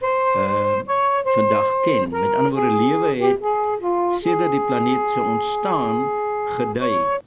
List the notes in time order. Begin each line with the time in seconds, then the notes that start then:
0.01 C5
0.86 C#5
1.24 C5
2.11 A#4
2.52 G#4
3.17 G4
3.40 G#4
3.78 F4
4.22 G#4
6.78 C#5